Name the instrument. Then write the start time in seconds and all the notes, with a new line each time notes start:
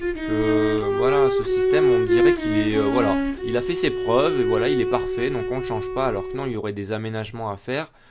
viola
0.00 F4
0.15 D#4
0.79 G4
1.45 F#4
2.07 F4
2.37 D#4
2.71 C#4
3.37 F#4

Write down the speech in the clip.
que voilà, ce système, on dirait qu'il est voilà, il a fait ses preuves et voilà, il est parfait, donc on ne change pas. Alors que non, il y aurait des aménagements à faire.